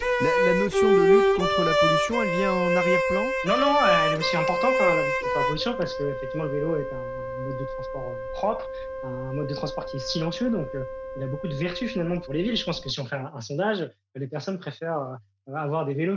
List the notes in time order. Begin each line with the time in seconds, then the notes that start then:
0.00 B4
0.72 G4
1.39 D5
2.12 C5
3.46 D5
4.20 C5
5.22 B4
5.57 C5